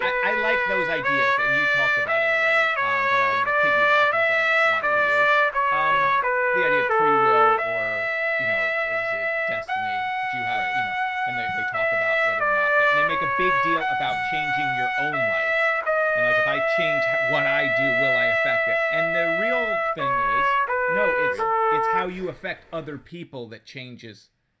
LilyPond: \new Staff \with { instrumentName = "trumpet" } { \time 4/4 \tempo 4 = 87 b'4. cis''8 d''4 e''4 | cis''4 d''4 e''4 d''4 | cis''4 b'4 a'4 e''4~ | e''2 fis''2~ |
fis''4 e''4 d''4 cis''4 | fis''2 e''4 dis''4 | e''1~ | e''4 cis''4 b'4 a'4 | }